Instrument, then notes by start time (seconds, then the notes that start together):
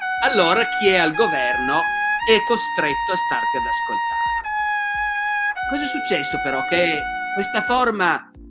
trumpet
0.00 F#5
1.13 G#5
2.19 A#5
4.43 G#5
5.56 F#5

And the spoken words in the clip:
allora chi è al governo è costretto a starti ad ascoltare. Cosa è successo però? Che questa forma